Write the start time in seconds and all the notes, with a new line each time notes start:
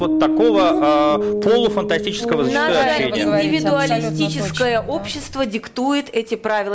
0.00 D#4
1.09 G#3
2.19 A#3
3.29 D#3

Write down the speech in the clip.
вот такого э, полуфантастического зачастую общения. говорите, индивидуалистическое точно, да. общество диктует эти правила.